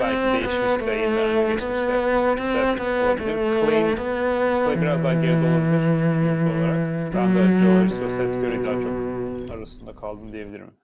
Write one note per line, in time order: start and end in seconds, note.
0.00 0.39 C4
0.44 0.79 B3
0.79 1.58 A3
1.59 2.37 B3
2.37 2.77 C4
2.77 3.17 B3
3.19 3.97 A3
3.97 4.74 B3
4.74 7.11 E3
7.12 7.89 F#3
7.89 9.47 B2